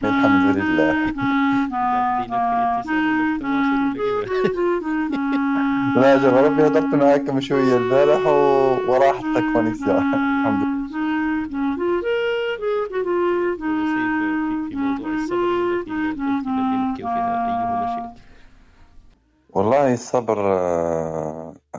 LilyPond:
\new Staff \with { instrumentName = "clarinet" } { \time 4/4 \tempo 4 = 106 cis'4 dis'4 cis'4 b4 | ais4 dis'4 cis'4 gis'8 fis'8 | f'8 dis'8 cis'2.~ | cis'4~ cis'16 fis'2~ fis'8.~ |
fis'16 dis'4 cis'2 dis'8.~ | dis'16 cis'8 f'8 ais'4 gis'8 fis'16 f'4 | dis'2 cis'8 dis'8 f'4 | dis'8 cis'8 c'4 ais2 | }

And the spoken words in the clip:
الحمد لله. البارح ديناك في اتصال ولا في التواصل ولا كيف؟ لا جاب ربي هدرت معاكم شوية البارح و... وراحت لك connexion آه، الحمد لله خير إن شاء الله. على خير إن شاء الله. بارك الله فيك. خويا خويا سيف في في موضوع الصبر ولا في الأمثلة اللي نحكيو فيها؟ أيهما شئت؟ والله الصبر آه،